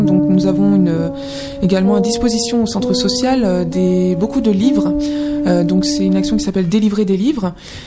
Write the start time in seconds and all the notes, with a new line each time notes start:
0.00 D4
0.95 C#4
1.83 A#3
2.79 B3
3.70 C#4
4.61 D4